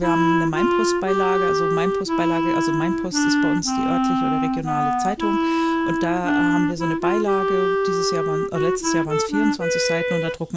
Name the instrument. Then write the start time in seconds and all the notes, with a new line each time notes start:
clarinet
0.01 E4
0.52 F4
1.03 G4
2.05 E4
3.11 D4
3.63 C4
4.63 B3
5.17 E4
6.22 D4
6.77 E4
7.00 F4
7.25 G4
8.51 F#4
8.80 E4
9.07 A4
9.29 D4
9.58 B4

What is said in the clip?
wir haben eine Mainpost-Beilage, also Mainpost-Beilage, also Mainpost ist bei uns die örtliche oder regionale Zeitung. Und da haben wir so eine Beilage, dieses Jahr waren, oder letztes Jahr waren es 24 Seiten und da drucken